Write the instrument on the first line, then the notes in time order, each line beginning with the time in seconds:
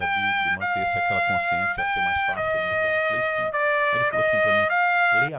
trumpet
0.00 G5
0.60 F5
1.77 G5
2.36 D#5
3.52 D5
4.11 D#5
4.69 F5